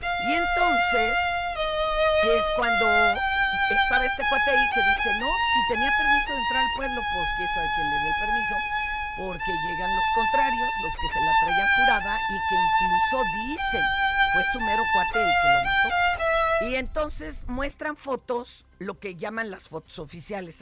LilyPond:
\new Staff \with { instrumentName = "violin" } { \time 4/4 \tempo 4 = 115 f''2. dis''4~ | dis''4 f''4 g''2 | gis''4 g''8 gis''8 ais''4 gis''4 | ais''4 gis''2.~ |
gis''2 a''2~ | a''4 ais''16 a''8. g''4 a''4~ | a''2 g''2 | a''4 f''4 g''8 f''8 e''4 | }